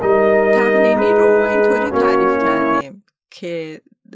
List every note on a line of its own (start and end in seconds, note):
0.00 0.95 G3
0.00 1.89 D#4
0.00 0.95 A#4
0.00 0.96 D#5
0.95 1.90 G#3
0.95 1.89 G#4
0.95 1.92 B4
1.89 2.81 A#3
1.89 2.81 C#4
1.89 2.36 F#4
1.89 2.81 C#5
2.36 2.81 E4